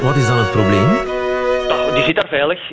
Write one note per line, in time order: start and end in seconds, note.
0.00 1.04 A#3
0.00 2.10 F#4
0.00 1.05 C#5
0.00 0.53 F#5
0.55 1.05 E5
1.04 2.09 B3
1.04 1.59 B4
1.04 2.10 D#5
1.59 2.10 D#5